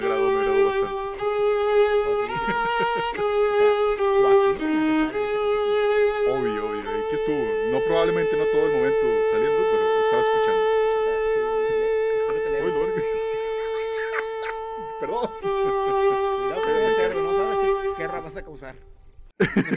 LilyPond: \new Staff \with { instrumentName = "violin" } { \time 4/4 \tempo 4 = 105 g'2 gis'2 | ais'4. gis'4. g'4 | dis'4 gis'2. | a'1~ |
a'1~ | a'1~ | a'2. g'4~ | g'4 a'4 g'2 | }